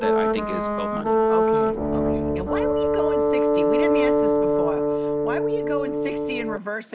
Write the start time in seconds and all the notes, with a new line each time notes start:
0.00 A3
0.35 G#3
1.03 A3
1.75 D2
2.45 D3